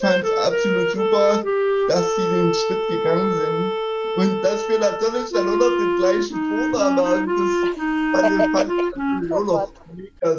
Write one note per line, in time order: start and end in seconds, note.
0.00 0.23 C5
0.23 0.47 A4
0.48 0.96 A#4
0.96 1.43 A4
1.43 1.91 G4
1.93 5.31 A4
5.31 6.27 F4
6.29 6.76 D#4
6.76 7.01 C#4
7.01 7.25 D#4
7.25 7.74 F4
7.75 8.66 D#4
8.66 8.90 F4
8.95 9.19 C#4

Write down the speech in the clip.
fand es absolut super, dass sie den Schritt gegangen sind. Und dass wir natürlich dann auch noch den gleichen Vornamen haben, das fand, ich, fand ich natürlich auch noch mega